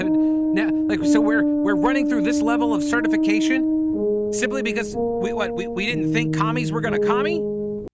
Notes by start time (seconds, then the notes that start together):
0.00 D#4
1.01 D4
2.96 D#4
3.93 G#3
4.94 A#3
5.89 D#3
6.85 G#3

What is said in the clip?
now, like so, we're we're running through this level of certification simply because we what we, we didn't think commies were going to commie.